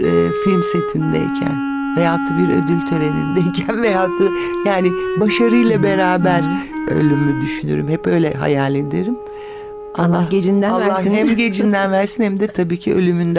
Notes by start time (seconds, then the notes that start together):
0.00 G#4
0.96 C#4
3.82 F4
4.76 F#4
5.24 F4
5.73 D#4
6.16 C#4
6.68 D#4
7.61 G#4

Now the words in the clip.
e, film setindeyken veyahut da bir ödül törenindeyken veyahut da yani başarıyla beraber ölümü düşünürüm. Hep öyle hayal ederim. Allah gecinden Allah versin. hem gecinden versin hem de tabii ki ölümün de